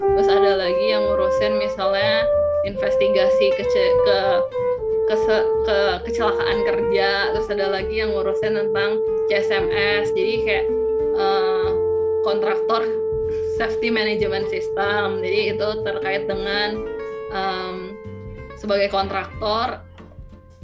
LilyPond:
\new Staff \with { instrumentName = "horn" } { \time 4/4 \tempo 4 = 100 g'4 c''2 d''4~ | d''8 c''4. b'4 c''8 b'8 | a'2 ais'2 | a'8 gis'8 a'2.~ |
a'1~ | a'1~ | a'1~ | a'1 | }